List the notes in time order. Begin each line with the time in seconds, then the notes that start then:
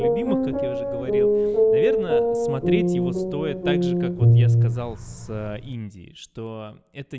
0.00 A#3
0.25 C4
0.52 C#4
1.07 G#3
1.53 A3
2.08 A#3
2.63 F3
3.13 F#3
3.62 F3
4.19 A#2